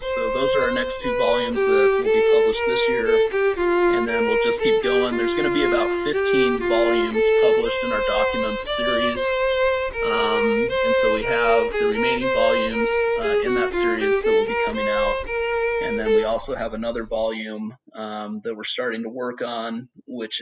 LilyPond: \new Staff \with { instrumentName = "violin" } { \time 4/4 \tempo 4 = 118 c''2 b'4 g'4 | a'4 ais'4 a'8 g'8 f'4 | ais'4 a'8 g'8 f'2 | g'4 f'4 a'4 c''4~ |
c''4 d''4 c''4. ais'8~ | ais'4 c''4 ais'4 gis'8 ais'8 | c''4 ais'4 gis'8 fis'8 f'8 g'8 | a'8 ais'8 c''4 ais'4. a'8 | }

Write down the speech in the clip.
So those are our next two volumes that will be published this year. And then we'll just keep going. There's going to be about 15 volumes published in our Documents series. Um, and so we have the remaining volumes uh, in that series that will be coming out and then we also have another volume um, that we're starting to work on, which